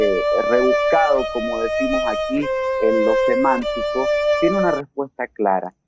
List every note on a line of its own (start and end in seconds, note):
0.00 1.18 D5
1.18 2.38 D#5
2.41 3.61 C5
3.62 4.81 D5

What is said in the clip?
rebuscado, como decimos aquí en lo semántico, tiene una respuesta clara.